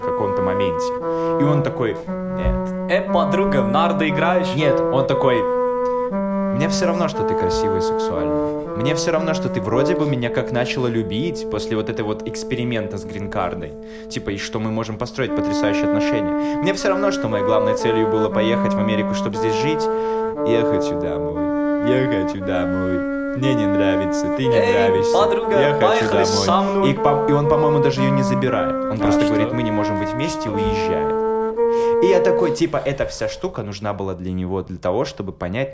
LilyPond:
\new Staff \with { instrumentName = "bassoon" } { \time 4/4 \tempo 4 = 59 b4 e4 fis4 g4 | fis8 e8 b4 g4 a4 | d8 e8 fis8 d8 a2~ | a2. d'4~ |
d'8 cis'8 b8 a8 g4 a4 | d4 d'4 cis'4 d'4 | ais4 a4 g8 a8 ais8 g8 | c'8 d'8 dis'4 a4 ais4 | }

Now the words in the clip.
каком-то моменте. И он такой, нет. Э, подруга, в нарды играешь? Нет, он такой, мне все равно, что ты красивая и сексуальная. Мне все равно, что ты вроде бы меня как начала любить после вот этой вот эксперимента с грин-кардой. Типа, и что мы можем построить потрясающие отношения. Мне все равно, что моей главной целью было поехать в Америку, чтобы здесь жить. Я хочу домой. Я хочу домой. Мне не нравится, ты не Эй, нравишься. подруга, я хочу домой. со мной. И, по- и он, по-моему, даже ее не забирает. Он А, просто что? говорит, мы не можем быть вместе, и уезжает. И я такой, типа, эта вся штука нужна была для него, для того, чтобы понять,